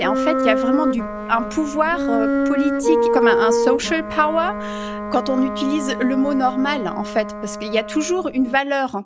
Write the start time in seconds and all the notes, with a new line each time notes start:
0.00 C4
0.97 G#3
1.90 C#4
2.83 A#3
3.83 G#3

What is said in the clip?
Et en fait, il y a vraiment du un pouvoir euh, politique comme un, social power quand on utilise le mot normal en fait parce qu'il y a toujours une valeur